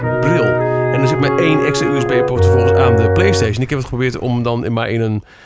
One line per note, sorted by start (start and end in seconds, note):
0.00 1.15 B2
0.00 1.17 D#4
0.00 1.75 F#4
0.00 0.59 A#4
0.59 2.32 G#4
1.18 2.33 C#3
1.18 2.04 C#4
1.75 2.32 F4
2.05 2.33 B3
2.33 3.49 F#2
2.33 3.48 A#3
2.33 3.52 C#4
2.33 3.51 F#4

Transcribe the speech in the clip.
bril. En er zit maar één extra USB-poort vervolgens aan de PlayStation. Ik heb het geprobeerd om dan maar in een,